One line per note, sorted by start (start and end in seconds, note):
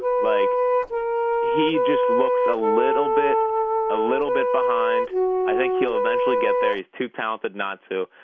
0.00 0.85 B4
0.90 1.71 A#4
1.71 2.55 B4
2.57 4.24 A4
4.24 5.07 B4
5.07 5.90 F#4
5.90 6.75 B4